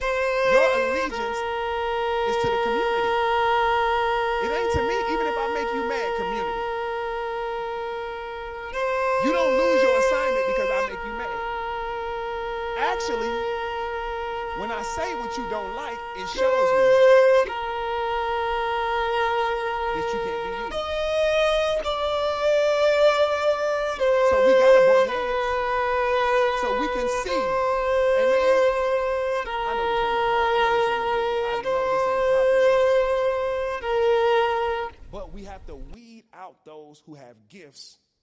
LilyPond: \new Staff \with { instrumentName = "violin" } { \time 4/4 \tempo 4 = 55 c''4 ais'2.~ | ais'1 | c''2 ais'2~ | ais'2. c''4 |
ais'2. dis''4 | d''2 c''4 b'4~ | b'4 c''2 ais'4~ | ais'4 c''2 ais'4 | }